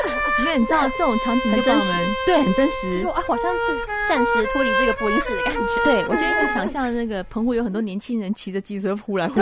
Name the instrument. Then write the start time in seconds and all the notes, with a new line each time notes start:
oboe
0.00 D5
0.52 C5
3.31 A#4
3.87 G#4
4.15 A#4
4.43 C5
4.96 C#5
5.24 B4
5.54 A#4
6.10 G#4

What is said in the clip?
因为你知道这种场景就把我们对很真实，说啊，好像暂时脱离这个播音室的感觉。对，我就一直想象那个澎湖有很多年轻人骑着机车呼来呼去。